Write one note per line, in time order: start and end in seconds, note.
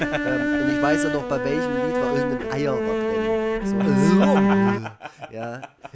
0.00 1.19 D4
1.19 2.39 B3
2.42 3.61 A3
3.61 4.78 G3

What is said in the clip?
ähm, und ich weiß ja noch, bei welchem Lied war irgendein Eierer drin. So, äh, ja,